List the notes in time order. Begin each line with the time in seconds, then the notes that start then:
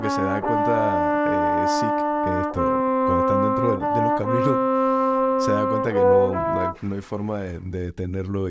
0.00 C#4
0.44 D4
2.54 C4
3.79 D4
4.22 C4
5.90 B3
6.32 E4